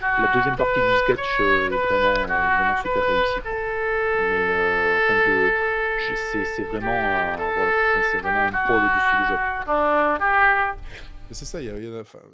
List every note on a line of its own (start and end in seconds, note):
0.00 0.57 F#4
0.58 1.14 B4
1.17 1.70 C#5
1.70 2.27 B4
2.28 2.84 F#4
2.84 3.40 B4
3.44 6.81 A4
6.81 7.37 G4
7.38 8.23 A4
8.23 8.51 G4
8.52 9.65 F#4
9.66 10.19 D4
10.19 10.76 G4